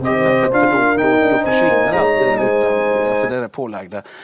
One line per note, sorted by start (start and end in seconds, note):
0.00 0.47 C4
0.00 0.51 G4
0.00 0.74 C5
0.00 0.51 D#5
0.51 0.96 D4
0.51 0.97 F4
0.51 0.97 F5
0.74 1.40 A#4
0.96 1.20 D#4
0.96 3.32 D#4
0.96 1.44 G5
1.21 1.45 D4
1.40 1.68 C4
1.40 1.87 C5
1.40 1.92 G#5
1.68 1.92 A#3
1.92 2.16 G#3
1.92 2.37 C#5
1.92 2.37 A#5
2.16 2.39 G3
2.37 3.32 G#3
2.37 3.32 C5
2.37 3.32 G#5